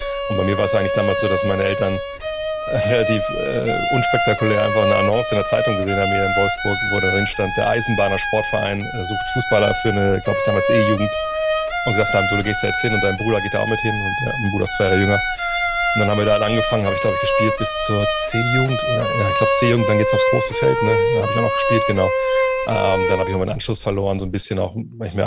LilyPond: \new Staff \with { instrumentName = "violin" } { \time 4/4 \tempo 4 = 82 cis''2. dis''4~ | dis''4 f''4 cis''4 dis''4 | f''4 fis''4 gis''2 | fis''2 cis''4 dis''4 |
f''4 fis''4 gis''2 | fis''4 f''4 dis''4 cis''4 | dis''4 f''8 dis''8 cis''4 c''4 | ais'4 cis''4 c''4 ais'4 | }